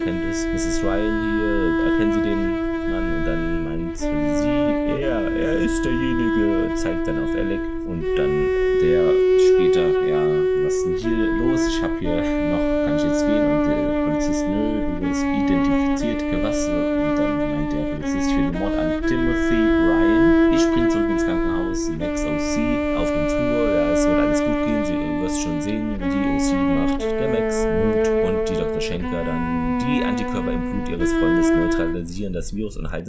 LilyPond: \new Staff \with { instrumentName = "viola" } { \time 4/4 \tempo 4 = 60 e'1 | d'4 e'2. | fis'2. e'4 | d'2. cis'4 |
d'2 cis'8 dis'8 e'4~ | e'2 d'2~ | d'2 cis'4 a4~ | a4 b2 e'4 | }